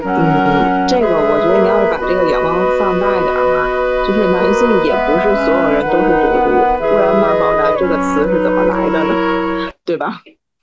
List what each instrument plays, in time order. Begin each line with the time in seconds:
0.00 bassoon F#3, clarinet C#4, oboe A#4, flute F#5
0.99 bassoon G#3, clarinet G#4, oboe B4, flute E5
1.46 bassoon A#3
1.99 bassoon B3, clarinet F#4, flute D#5
4.37 bassoon A#3
4.85 bassoon G#3, clarinet B3, flute E5
5.33 clarinet C#4
5.81 bassoon D#3, clarinet D#4, flute F#5
6.31 clarinet B3
6.79 bassoon E3, clarinet G#4, flute E5
7.27 flute D#5
7.75 bassoon F#3, clarinet C#4, flute C#5
8.25 clarinet D#4, flute B4
8.71 clarinet E4, oboe A#4, flute C#5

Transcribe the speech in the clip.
嗯，这个我觉得你要是把这个眼光放大一点的话，就是男性也不是所有人都是独立的，不然“妈宝男”这个词是怎么来的呢？对吧？